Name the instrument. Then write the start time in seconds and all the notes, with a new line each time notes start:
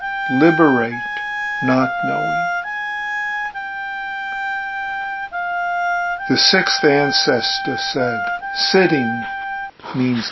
clarinet
0.00 G5
0.89 G#5
1.78 F5
2.63 G#5
3.53 G5
5.31 F5
6.18 G5
7.95 F5
8.39 G5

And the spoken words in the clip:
liberate not knowing. The sixth ancestor said, sitting means